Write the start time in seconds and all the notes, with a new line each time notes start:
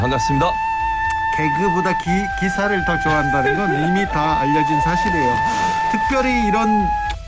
0.00 A5
2.05 G5
4.08 A5
6.12 G#5